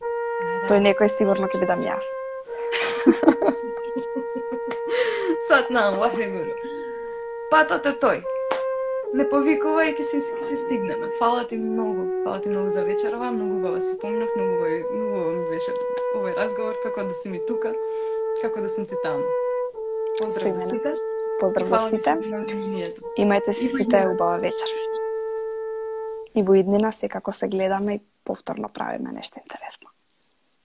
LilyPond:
\new Staff \with { instrumentName = "horn" } { \time 4/4 \tempo 4 = 73 ais'4 c''2 ais'4~ | ais'1~ | ais'2 c''4 gis'4 | ais'2 fis'4 gis'4 |
fis'4 ais'4 b'2~ | b'4 a'2 b'4 | a'1 | ais'4 a'2. | }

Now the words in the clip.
Да. Тој некој сигурно ќе бидам јас. Сатнам, Вахегуру. Патот е тој не повикува и ќе се, ќе се стигнеме. Фала ти многу. Фала ти многу за вечерова, многу бава си помнав, многу бава, многу ми беше овој разговор, како да си ми тука, како да сум ти таму. Поздрав до сите. Поздрав до сите. Имајте си сите убава вечер. И во иднина секако се гледаме и повторно правиме нешто интересно.